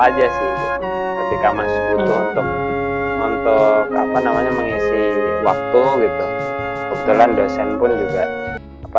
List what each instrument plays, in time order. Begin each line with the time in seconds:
0.00 tuba C#4, trombone F4, horn C#5, trumpet G#5
0.80 tuba F#3, trombone F#4, trumpet A#5
1.16 trombone F4
1.55 tuba G#3, trombone D#4, horn C5, trumpet G#5
1.97 trumpet F#5
2.33 tuba C#3, trombone C#4, horn G#4, trumpet F5
3.15 tuba C#4
3.88 tuba C4, trombone D#4, trumpet D#5
4.69 tuba G#3, trombone G#4, horn C5
5.43 tuba C#4, horn C#5, trumpet F5
7.04 tuba C4
7.81 tuba A#3, trombone A#4, trumpet F#5